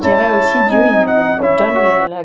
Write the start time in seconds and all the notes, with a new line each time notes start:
0.00 C#4 E4 C#5 A5
0.67 C4 D#4 D#5 G#5
1.06 F#5
1.37 C#4 E4 C#5 E5
1.74 F#4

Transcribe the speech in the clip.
dirais aussi Dieu, il nous donne la